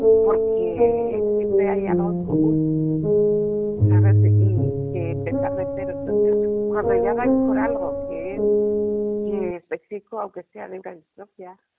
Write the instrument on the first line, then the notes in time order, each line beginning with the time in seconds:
tuba
0.00 A3
0.77 A#3
1.11 G#3
1.49 G3
1.87 F3
2.29 D#3
3.02 G#3
3.79 G#2
4.56 C#3
5.31 C#4
6.07 G#3
6.83 A#3
7.23 C4
7.60 C#4
8.35 G#3